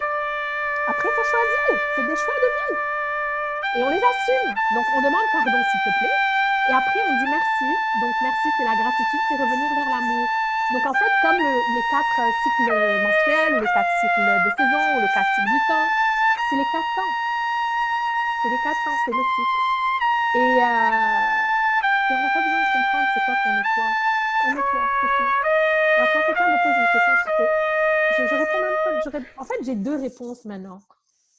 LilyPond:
\new Staff \with { instrumentName = "trumpet" } { \time 4/4 \tempo 4 = 66 d''1 | g''4 a''4 g''2 | a''1 | g''8 ais''4. dis''4 f''4 |
g''4 a''4 ais''2~ | ais''4 c'''4 ais''4 a''4 | g''2 a''4 cis''4 | dis''4 f''4 dis''2 | }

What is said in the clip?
Après, il faut choisir. C'est des choix de vie. Et on les assume. Donc, on demande pardon, s'il te plaît. Et après, on dit merci. Donc, merci, c'est la gratitude, c'est revenir vers l'amour. Donc, en fait, comme le, les quatre cycles menstruels ou les quatre cycles de saison ou le quatre cycles du temps, c'est les quatre temps. C'est les quatre temps, c'est le cycle. Et, euh, et on n'a pas besoin de comprendre c'est quoi qu'on nettoie. On nettoie, c'est tout. Alors, quand quelqu'un me pose une question, je fais, je, je réponds même pas. Je, en fait, j'ai deux réponses maintenant.